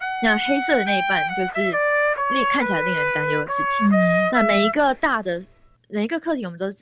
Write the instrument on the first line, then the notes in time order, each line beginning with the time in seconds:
trumpet
0.00 F#5
0.86 G5
1.29 F#5
1.54 E5
1.72 D5
2.16 C#5
2.60 B4
3.47 C#5
3.91 D#5
4.33 E5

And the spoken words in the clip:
那黑色的那一半就是令看起来令人担忧的事情。嗯，那每一个大的每一个课题，我们都